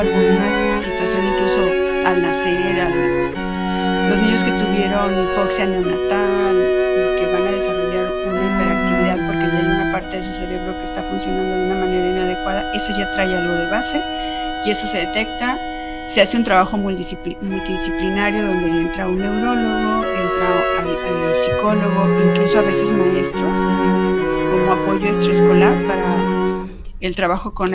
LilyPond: <<
  \new Staff \with { instrumentName = "violin" } { \time 4/4 \tempo 4 = 72 fis''4 a''4 gis''2 | fis''2. dis''4~ | dis''2 e''4 g''4 | fis''1~ |
fis''1~ | fis''4 gis''2 fis''4 | e''4 dis''4 cis''2 | ais'4 b'4 gis'4 ais'4 | }
  \new Staff \with { instrumentName = "violin" } { \time 4/4 a'8 b'8 cis''2~ cis''8 b'8 | ais'2 cis''4 b'4~ | b'1~ | b'1~ |
b'1~ | b'1 | cis''4 b'4 gis'2 | fis'2 gis'4. fis'8 | }
  \new Staff \with { instrumentName = "viola" } { \time 4/4 cis'4 fis'2 f'4 | cis'2 fis'2~ | fis'2 b4 e'4 | dis'1~ |
dis'1~ | dis'4 e'2 fis'4~ | fis'2 gis'4 f'4 | cis'4 dis'4 cis'2 | }
  \new Staff \with { instrumentName = "cello" } { \time 4/4 fis8 gis8 a8 b8 cis'4 cis4 | fis2 ais4 b4~ | b2 g8 fis8 e4 | b1~ |
b1~ | b4 e'2 dis'4 | ais4 b4 f4 cis4 | fis4 dis4 f4 fis4 | }
>>